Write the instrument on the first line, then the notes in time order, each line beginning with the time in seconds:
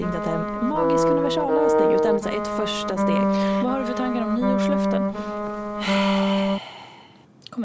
bassoon
0.01 G#3
0.73 E3
1.46 D#3
2.21 G#3
2.94 G3
3.65 G#3
4.40 G3
5.12 G#3
5.85 G3